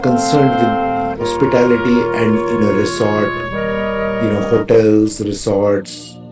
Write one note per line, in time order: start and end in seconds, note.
0.00 1.16 A3
0.00 1.17 C4
0.00 1.15 C5
0.00 1.16 F5
1.16 2.89 A#3
1.16 3.48 F4
1.16 2.31 A#4
1.16 3.51 C#5
2.31 4.62 C#5
2.93 3.49 G#3
3.49 4.64 G3
3.49 4.68 A#4
3.49 4.66 D#5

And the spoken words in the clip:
concerned with hospitality and in a resort, you know, hotels, resorts,